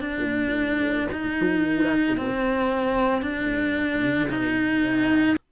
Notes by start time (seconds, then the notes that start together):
0.00 D4
1.12 D#4
2.17 C4
3.21 D4
4.29 D#4